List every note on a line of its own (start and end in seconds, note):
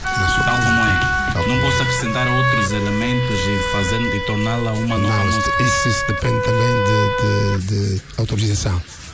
0.03 1.35 F#4
1.35 2.02 B4
2.04 2.69 C#5
2.69 4.88 B4
4.88 6.22 C#5
6.22 7.57 B4